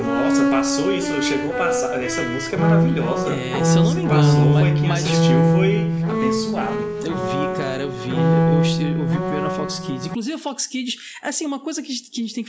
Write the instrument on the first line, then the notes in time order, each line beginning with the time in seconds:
double bass
0.00 C#4
1.01 D4
1.50 B3
2.02 E4
2.56 E3
3.03 F#3
3.57 E3
4.06 D3
5.05 E3
6.06 A3
6.58 G#3
7.10 F#3
8.12 E3
9.13 F#3